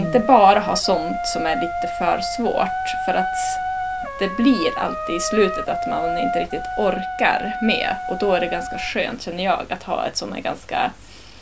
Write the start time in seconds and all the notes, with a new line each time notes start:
0.00 D#5
0.82 F5
2.43 F#5
4.04 C#5
4.84 D#5
5.65 F5
6.48 F#5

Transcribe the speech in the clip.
inte bara ha sånt som är lite för svårt för att det blir alltid i slutet att man inte riktigt orkar med och då är det ganska skönt känner jag att ha ett sånt här ganska